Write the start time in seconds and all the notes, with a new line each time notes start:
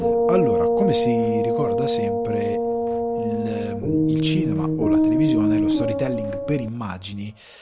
0.00 A#3
3.84 D#3
4.81 D#4
5.73 C#4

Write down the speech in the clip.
Allora, come si ricorda sempre, il, il, cinema o la televisione, lo storytelling per immagini,